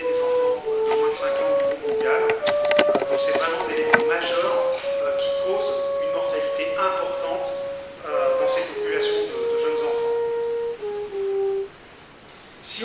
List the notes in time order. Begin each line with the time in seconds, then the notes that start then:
0.00 B4
0.63 A4
1.16 C#5
1.81 A4
2.40 D5
3.00 C#5
3.44 B4
3.60 A#4
4.20 C5
4.81 C#5
8.09 C5
8.71 G#4
9.29 A#4
10.79 G#4
11.10 G4